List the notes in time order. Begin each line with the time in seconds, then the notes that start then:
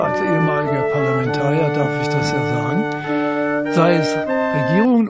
0.00 F#3 D4 F#4 D5
0.33 D3
0.62 A3 A4 E5
0.95 C#4
1.24 D3 D4 F#5
3.03 D4 A4 D5
3.64 A#4 D#5 G5
4.26 C4 C5 A5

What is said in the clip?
als ehemaliger Parlamentarier darf ich das ja sagen, sei es Regierungen